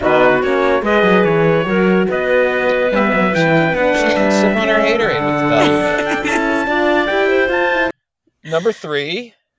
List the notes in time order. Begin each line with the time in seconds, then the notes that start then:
0.00 B3 D#4 F#4 B4
0.42 A#3 C#4 C#5
0.82 G#3 G#4 B4 D#5
1.02 F#3
1.24 E3 C#5
1.63 F#3 F#4 A#4
2.08 B3 B4 D#5
2.91 G3 B3 E5
3.13 F#3
3.32 E3 E4 G5
3.73 B3 D4 F#5
3.96 A3
4.15 G3 E5
4.57 A3 C#4 A4
5.00 D3 D4 F#5
5.80 D4
6.05 G5
6.26 C#4 E4 A5
6.66 D4 F4 D5
7.06 E4 G4 G5
7.28 C5
7.48 F4 A5
7.72 E4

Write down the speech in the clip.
Um yeah. yeah, well, she can she can sip on her haterade with the value meal. Number three,